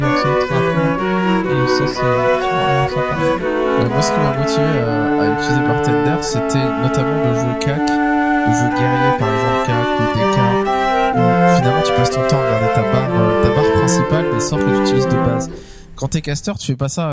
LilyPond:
<<
  \new Staff \with { instrumentName = "flute" } { \time 4/4 \tempo 4 = 124 d''4 cis''2 b'4 | dis''8 e''8 fis''4 dis''8 cis''8 b'4 | e''2 fis''2~ | fis''4 e''2. |
fis''2 g''4 a''4~ | a''4 ais''4 g''4 f''4 | g''8 f''8 e''4 f''8 e''8 d''4 | c''2 b'4 c''4 | }
  \new Staff \with { instrumentName = "violin" } { \time 4/4 cis''8 b'4. ais'4 fis'4 | b'4 cis''4 b'4 fis'4 | b'4 a'2.~ | a'1~ |
a'2 b'4 e''4 | d''2 e''4 c''4 | d''4 c''2 a'4~ | a'2 g'2 | }
  \new Staff \with { instrumentName = "clarinet" } { \time 4/4 d'8 fis'8 g'8 cis'8 fis'8 e'8 dis'4 | fis'2~ fis'8 e'8 dis'8 cis'8 | b4 cis'4 d'2~ | d'4 cis'2. |
d'2. g'4 | fis'4 g'4. ais'8 a'4 | g'2 a'4 f'4 | e'4 f'4 d'4 c'4 | }
  \new Staff \with { instrumentName = "cello" } { \time 4/4 b4 e4 fis4 b,4 | b4 ais4 b4 a4 | gis4 a4 d2~ | d4 a2. |
d'2 b4 c'4 | d'4 g4 c'4 f4 | b4 c'8 ais8 a8 g8 f8 g8 | a8 f8 d4 g4 e4 | }
>>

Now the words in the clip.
y accéder très rapidement. Et ça c'est vraiment sympa. Ouais, moi, ce qui m'a motivé à, à utiliser Bartender, c'était notamment de jouer CAC, de jouer guerrier, par exemple CAC ou DK, où finalement tu passes ton temps à regarder ta barre, euh, ta barre principale des sorts que tu utilises de base. Quand t'es caster, tu fais pas ça.